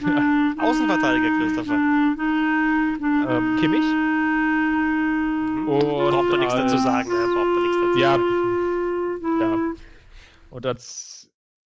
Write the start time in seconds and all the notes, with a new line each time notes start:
0.00 D4
0.55 D#4
1.64 D4
2.15 D#4
2.99 D4
3.25 D#4
5.95 F4
6.51 C4
7.06 F4
9.20 E4